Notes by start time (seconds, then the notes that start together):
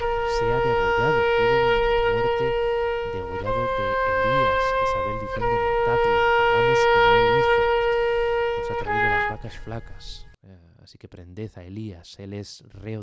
0.00 A#4
3.44 C5
5.40 A#4
8.86 G#4